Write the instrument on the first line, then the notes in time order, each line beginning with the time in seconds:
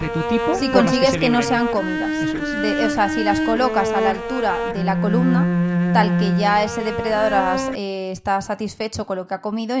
cello
0.00 A#3
0.58 C4
1.18 A#3
1.76 D#4
2.38 D4
2.97 D#4
3.59 A3
4.15 A#3
4.75 F3
6.53 A#3
7.13 C4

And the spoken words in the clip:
de tu tipo. Si por las consigues se que, no sean comidas. Eso es. De- o sea, si las colocas a la altura de la columna, tal que ya ese depredador has- eh, está satisfecho con lo que ha comido y